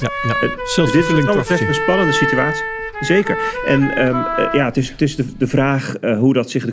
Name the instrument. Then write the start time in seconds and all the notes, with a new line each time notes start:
oboe
0.00 C#5
0.57 B4
1.45 A4
2.93 G#4
3.24 A4
3.53 B4
3.80 G#4
4.11 E4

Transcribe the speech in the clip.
Ja, ja. Uh, dus dit is wat betreft een spannende situatie. Zeker. En um, uh, ja, het is, het is de, de vraag hoe dat zich de